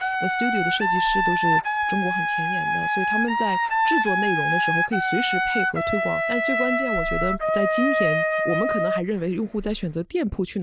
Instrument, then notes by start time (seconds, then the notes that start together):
trumpet
0.00 F#5
0.80 A5
1.64 G#5
3.27 A#5
3.70 A5
4.05 G#5
4.91 F#5
5.75 E5
7.40 D#5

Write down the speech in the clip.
那 studio 的设计师都是中国很前沿的，所以他们在制作内容的时候可以随时配合推广。但是最关键，我觉得在今天，我们可能还认为用户在选择店铺去。